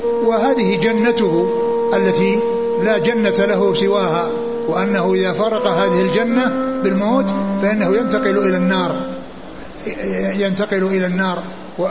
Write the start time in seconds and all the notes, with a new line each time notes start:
0.00 A#3
5.53 B3
6.26 C4
7.06 G3
7.75 C4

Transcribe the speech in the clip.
وهذه جنته التي لا جنة له سواها وأنه إذا فرق هذه الجنة بالموت فإنه ينتقل إلى النار ينتقل إلى النار